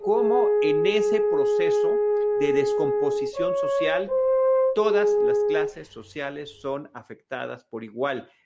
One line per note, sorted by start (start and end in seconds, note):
0.00 3.33 G#4
3.33 4.05 C#5
4.07 4.76 C5
4.76 5.71 G#4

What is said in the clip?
cómo en ese proceso de descomposición social, todas las clases sociales son afectadas por igual.